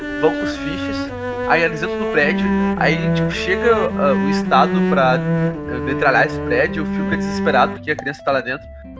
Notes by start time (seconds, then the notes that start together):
0.00 D4
0.55 C#4
1.08 B3
1.63 A3
2.22 G3
2.77 E3
3.34 A3
3.89 G3
4.45 F#3
4.99 E3
5.54 D3
6.66 G3